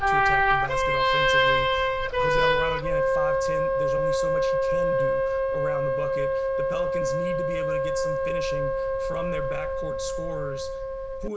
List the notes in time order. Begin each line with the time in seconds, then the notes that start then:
0.00 G4
0.68 C5
2.12 B4
2.81 C5